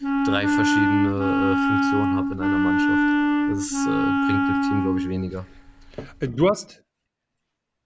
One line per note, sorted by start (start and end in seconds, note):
0.00 0.39 C#4
0.39 1.15 D4
1.15 2.35 C#4
2.38 3.68 D4
3.68 5.28 C#4